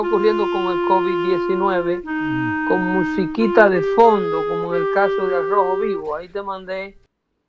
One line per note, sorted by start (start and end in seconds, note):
0.00 2.02 F4
2.03 3.36 D#4
3.36 3.70 F4
3.71 4.01 G4
4.01 4.68 G#4
4.69 6.04 G4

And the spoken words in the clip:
ocurriendo con el COVID-19 con musiquita de fondo, como en el caso de Al Rojo Vivo. Ahí te mandé